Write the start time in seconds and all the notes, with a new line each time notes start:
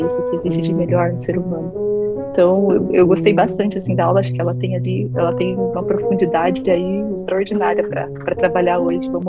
0.00 B3
0.45 E3
0.87 B2
1.31 F#3
1.73 G#3
2.15 C#4
2.55 G#3
2.78 F#3
3.02 E3
3.43 F#3
3.85 B2
5.14 B3
5.56 A#3
5.80 G#3
6.02 A#3
6.42 C4
6.67 C#4
7.09 F#3
7.49 G#3
7.89 C#3
8.36 A#3
8.77 C4